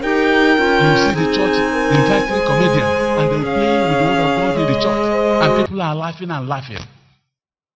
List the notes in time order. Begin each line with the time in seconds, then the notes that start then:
0.00 D#4 G4 A#4 G5
0.57 C#4 F4
1.11 C4 D#4 G#4 G#5
1.72 A#4
2.26 G#3 G#4 C5
3.41 C#4 C#5 F5
4.54 G#3 D#5
5.10 C5
5.40 F#4